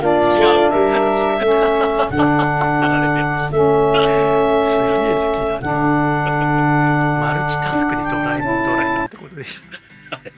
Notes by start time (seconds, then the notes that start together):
0.00 A#3 D4 F4 D5
0.36 A3
0.69 G3 A#4 E5
1.37 A3 C#4 A4
2.10 D3 D4 F#5
3.51 A3 C#4 E5
5.61 D3 D4 F#5
7.71 D4
8.03 G5
8.38 C#4 E4 A5